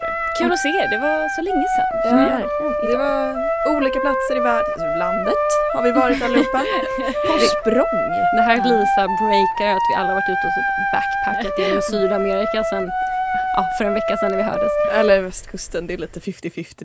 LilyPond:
\new Staff \with { instrumentName = "flute" } { \time 4/4 \tempo 4 = 126 e''4 g''2 fis''4 | e''4 d''2 e''4 | c''4 d''4 e''4 d''4 | e''4 c''2 d''4 |
e''4 f''4 g''4 a''4 | ais''4 g''2. | d''4 e''2 fis''4~ | fis''4 e''4. d''4. | }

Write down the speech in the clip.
du. Kul att se er. Det var så länge sedan. Ja. Verkligen. Det var olika platser i världen. Landet har vi varit allihopa. På språng. Det här. Lisa breakar att vi alla varit ute och typ backpackat genom Sydamerika sen, ja, för en vecka sedan när vi hördes. Eller västkusten, det är lite 50-50